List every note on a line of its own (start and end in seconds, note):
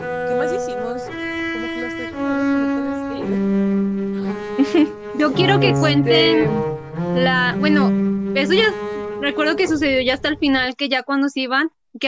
0.00 1.07 B3
1.08 2.13 E4
2.13 3.20 C#4
3.23 4.28 G3
4.28 5.35 G#3
5.35 6.42 C#3
6.43 6.96 D#3
6.96 7.50 F3
7.50 8.58 G3
8.58 9.65 G#3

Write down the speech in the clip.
¿Qué más hicimos? Como que lo estoy confundiendo con otra vez he ido. Yo quiero que Este, cuenten la, bueno, eso ya recuerdo que sucedió ya hasta el final, que ya cuando se iban, que